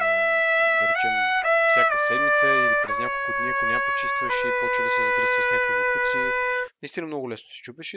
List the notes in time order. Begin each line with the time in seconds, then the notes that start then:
0.00 E5
0.95 F#5
1.44 E5
1.90 D5
2.87 C#5
4.29 B4